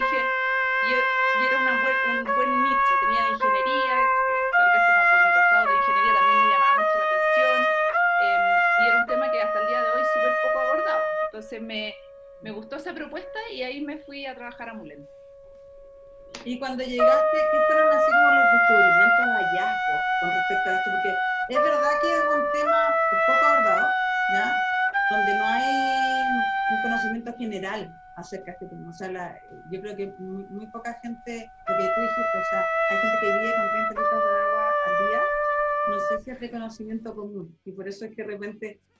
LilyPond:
\new Staff \with { instrumentName = "trumpet" } { \time 4/4 \tempo 4 = 53 c''2 cis''4 c''4 | f''4 cis''4 dis''4 f''4 | dis''2 cis''2~ | cis''2. dis''4 |
f''4 fis''2 d''4 | e''4 fis''4 g''2 | fis''1 | e''2 d''2 | }